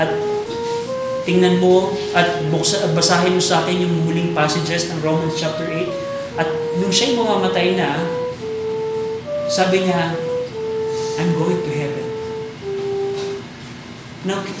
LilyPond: \new Staff \with { instrumentName = "horn" } { \time 4/4 \tempo 4 = 143 gis'4 ais'4 c''4 ais'4 | gis'1~ | gis'1 | ais'4 dis''4 cis''4 ais'4~ |
ais'2. b'4 | a'2 d''4 cis''4 | b'4 a'2.~ | a'2 g'2 | }